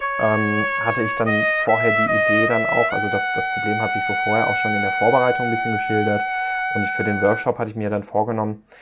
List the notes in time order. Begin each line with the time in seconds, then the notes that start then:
0.00 C#5
1.25 D#5
1.68 E5
2.07 D#5
2.49 E5
2.90 F#5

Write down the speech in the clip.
ähm, hatte ich dann vorher die Idee dann auch, also das, das Problem hat sich so vorher auch schon in der Vorbereitung ein bisschen geschildert. Und ich, für den Workshop hatte ich mir dann vorgenommen,